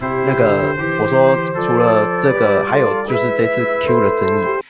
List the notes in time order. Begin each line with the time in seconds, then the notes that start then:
0.00 C3 E4 G4 C5
0.41 D3
0.78 E3 G4 C5
1.54 F3 A4 D5
2.28 G3 G4 B4
2.66 F4 A4
3.05 G#3 E4 B4 E5
3.84 A3 C5
4.22 A4
4.44 G4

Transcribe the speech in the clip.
那个。我说，除了这个，还有就是这次 Q 的争议，